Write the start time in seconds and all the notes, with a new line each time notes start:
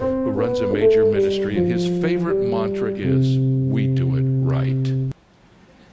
0.00 C4
0.36 B3
0.79 A3
1.13 G3
1.55 F3
2.27 G3
3.03 C3